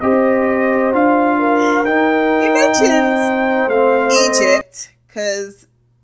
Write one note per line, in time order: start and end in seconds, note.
0.00 0.92 C4
0.00 0.92 G4
0.00 1.38 C5
0.00 0.92 D#5
0.92 1.84 D4
0.92 1.85 F4
0.92 1.85 F5
1.38 2.77 A#4
1.84 2.76 D#4
1.84 3.70 D#4
1.84 3.69 G5
2.76 3.67 C4
2.76 4.61 C5
3.67 4.59 A3
3.67 4.61 C4
3.67 4.15 F5
4.15 4.61 D#5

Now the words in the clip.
he mentions Egypt cuz